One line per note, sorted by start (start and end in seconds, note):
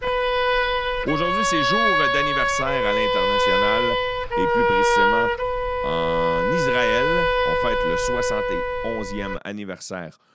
0.01 1.07 B4
1.07 2.65 C#5
2.65 4.26 B4
4.30 5.37 A#4
5.38 9.37 B4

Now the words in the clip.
Aujourd'hui, c'est jour d'anniversaire à l'international et plus précisément en Israël. On fête le 71e anniversaire